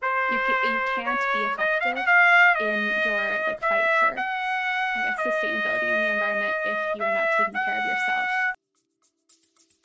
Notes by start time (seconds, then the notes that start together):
0.02 C5
1.04 C#5
1.57 D#5
1.80 F5
1.95 F#5
2.06 F5
2.54 D#5
3.61 E5
4.16 F#5
5.17 D#5
6.99 E5
7.54 F#5